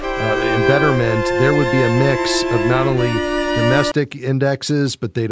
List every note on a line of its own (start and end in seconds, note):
0.00 0.99 E4
0.00 0.98 G4
0.00 2.96 C5
0.00 1.01 G5
0.99 3.92 F4
0.99 1.95 F4
0.99 2.97 A5
1.95 2.94 E4
2.96 3.92 D4
2.96 3.92 D5
2.96 3.92 A#5